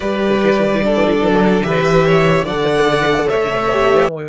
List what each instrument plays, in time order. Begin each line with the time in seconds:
0.00 cello G3, viola G4, violin B4 D5
0.83 viola D4, violin A4
1.21 cello F#3
1.62 cello E3, viola G4, violin B4 E5
2.05 violin C#5
2.43 cello D3, viola A4, violin D5 F#5
3.29 cello A3, violin C#5 E5
3.71 viola G4